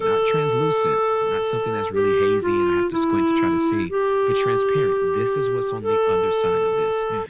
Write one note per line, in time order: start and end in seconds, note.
0.00 1.93 A4
1.93 2.41 G4
2.42 2.90 F4
2.90 3.87 E4
3.89 5.81 G4
5.81 7.26 A4